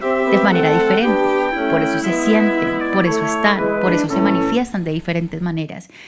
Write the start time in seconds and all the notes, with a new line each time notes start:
0.00 C4 G4 E5
0.24 B3
0.50 A3 A4 F#5
1.02 B3 D4 G4 G5
1.51 A3 C#4 E4
2.02 G#3 B3 E5
2.80 D5
3.04 A3 C#5
3.53 E3 G#3 B4
3.84 D4
4.08 A2 E3 C#4 A4